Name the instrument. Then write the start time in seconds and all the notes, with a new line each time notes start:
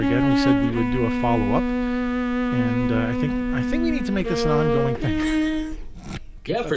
viola
0.00 C#4
0.74 B3
4.24 A#3
5.01 D#4